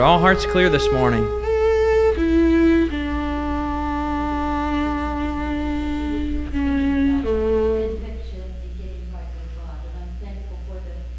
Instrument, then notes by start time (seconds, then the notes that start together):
viola
0.00 G#4
1.43 A4
2.17 E4
2.90 D4
6.52 C#4
7.24 A3